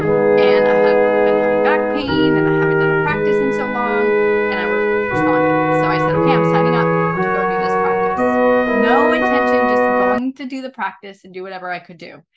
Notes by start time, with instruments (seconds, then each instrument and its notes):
0.00 tuba G#3, trombone B3, horn D#4, trumpet G#4
2.07 tuba D#3, trombone D#4, horn G4, trumpet A#4
3.08 tuba G#3, horn G#4, trumpet B4
5.10 tuba D#3, trombone F#4, horn B4
6.12 tuba E3, trombone G#4, trumpet C#5
7.14 tuba F#3, trombone F#4, horn A#4
8.16 tuba B3, horn B4, trumpet D#5
8.66 trombone E4, horn A#4
9.18 trombone F#4, horn B4